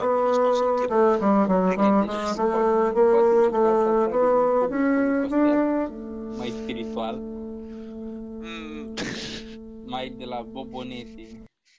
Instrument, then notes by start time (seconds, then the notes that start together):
bassoon
0.00 B3
0.89 A3
1.20 G3
1.47 F#3
1.76 G3
2.06 G#3
2.36 A3
2.94 A#3
3.51 A3
4.10 B3
4.69 C#4
5.30 D4
5.88 A3